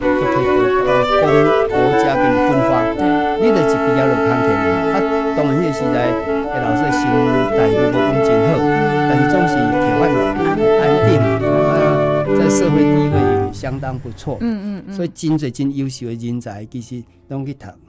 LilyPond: <<
  \new Staff \with { instrumentName = "flute" } { \time 4/4 \tempo 4 = 142 b'4. cis''8 d''4 e''4 | fis''4 g''8 fis''8 e''4 fis''4 | e''1~ | e''2.~ e''16 fis''8.~ |
fis''4~ fis''16 e''4 d''8 e''4~ e''16~ | e''16 fis''2.~ fis''8. | e''8 fis''16 g''16 e''2 d''4~ | d''4 b'4 a'4 g'4 | }
  \new Staff \with { instrumentName = "violin" } { \time 4/4 fis'2 b'8 d''8 cis''8 b'8 | a'4 b'4. a'4.~ | a'1~ | a'1~ |
a'16 b'4. a'4 b'8 a'8.~ | a'2. b'4~ | b'8 g'8 a'4. g'8 fis'4~ | fis'4 d'2. | }
  \new Staff \with { instrumentName = "clarinet" } { \time 4/4 d'8 e'8 fis'4. g'4. | fis'8 e'8 d'4 e'4 d'4 | cis'1~ | cis'4.~ cis'16 d'8 e'8 cis'8 d'8.~ |
d'4.~ d'16 cis'8 d'4 cis'8.~ | cis'16 d'2.~ d'8.~ | d'4. b8 cis'4 a4~ | a4 g4. fis8 b4 | }
  \new Staff \with { instrumentName = "tuba" } { \time 4/4 b8 cis'8 d'8 cis'8 b4 a4 | d'8 cis'8 b4 cis'4 d'4 | a1~ | a4.~ a16 b8 cis'8 a8 d'8 cis'16~ |
cis'16 b8 a8 g8 a8 fis8 g8 a8.~ | a16 d4.~ d16 d'8 cis'8 b8 a8 | g8 e8 a4 a,4 d4~ | d4 g4 d4 g,4 | }
>>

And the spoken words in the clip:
就可以得呃公国家给你分发。对，你的是比较有慷慨嘛哈。啊，当然那个时代，诶，老师的薪待遇无讲真好，嗯，但是总是铁饭碗嘛，很安定嘛，啊。在社会地位也相当不错，嗯嗯嗯，所以真侪真优秀的人才其实拢去读